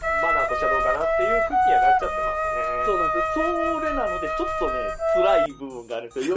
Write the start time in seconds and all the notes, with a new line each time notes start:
0.01 E5
0.48 D#5
0.99 E5
1.50 F#5
1.99 D#5
4.98 E5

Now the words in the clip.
マナーとしてはどうかなっていう空気にはなっちゃってますね。そうなんですよ。それなので、ちょっとね、辛い部分があるんですよ。